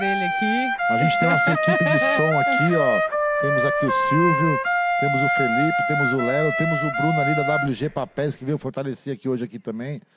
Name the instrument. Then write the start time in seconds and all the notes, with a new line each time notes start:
trumpet
0.00 G5
0.78 F5
1.55 D#5
2.31 F5
2.70 D#5
3.11 D5
3.87 C5
4.64 F5
6.17 E5
6.93 F5